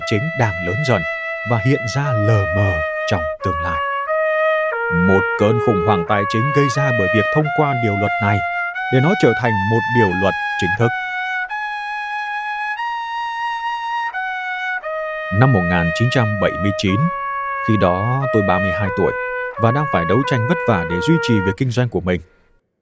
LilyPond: \new Staff \with { instrumentName = "trumpet" } { \time 4/4 \tempo 4 = 89 e''2. dis''4~ | dis''4 cis''4 dis''4 ais'4 | gis'4 cis''4 dis''4 f''4~ | f''4 fis''4 a''4 gis''4 |
fis''4 gis''2 ais''4~ | ais''4 fis''4 dis''2~ | dis''4 cis''2 dis''4 | b'4 cis''4 b'4 ais'4 | }